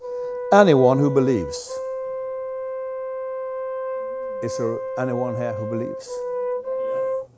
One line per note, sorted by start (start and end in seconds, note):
0.00 1.66 B4
1.66 6.05 C5
6.06 6.63 B4
6.63 7.24 C5